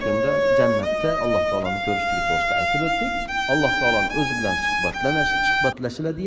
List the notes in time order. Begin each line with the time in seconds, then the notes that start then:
0.00 C#5
0.82 D#5
1.64 F5
3.27 G5
4.09 G#5
4.94 G5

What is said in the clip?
kunida jannatda alloh taoloni ko'rishligi to'g'risida aytib o'tdik. Alloh taoloni o'zi bilan suhbatlashiladi